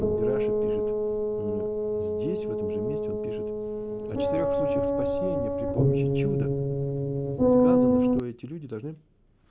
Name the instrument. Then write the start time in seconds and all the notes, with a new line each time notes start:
tuba
0.00 G#3
4.15 C#4
5.78 C#3
7.38 B3